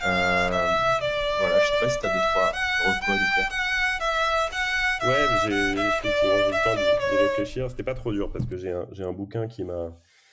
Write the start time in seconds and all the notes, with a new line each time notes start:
0.00 F5
0.52 E5
1.00 D5
2.03 E5
2.53 F#5
3.01 G5
3.50 F#5
3.99 E5
4.52 F#5
5.00 E5
5.50 F#5
5.76 E5
6.03 D5
6.51 E5
6.76 D5
6.99 C#5